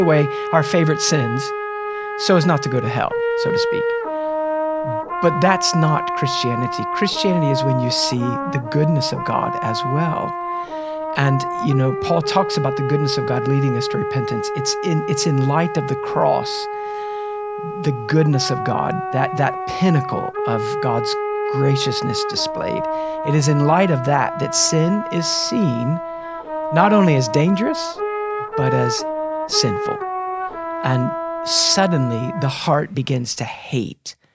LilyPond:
\new Staff \with { instrumentName = "trombone" } { \time 4/4 \tempo 4 = 59 gis'2. ais'4 | dis'4 f'2 dis'4 | cis'8 dis'8 f'4. dis'8 f'8 g'8 | gis'1~ |
gis'2 fis'2 | gis'2 dis'4 e'4~ | e'2 dis'4 e'8 gis'8 | a'8 dis'8 gis'8 fis'8 e'2 | }